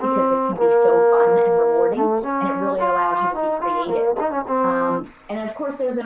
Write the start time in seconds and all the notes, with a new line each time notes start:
0.00 C4
0.56 A#3
1.95 A3
2.22 C#4
2.79 F4
3.35 D#4
3.61 F4
3.87 A#3
4.19 D#4
4.31 C#4
4.47 C4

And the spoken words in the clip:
because it can be so fun and rewarding and it really allows you to be creative. Um, and of course, there's an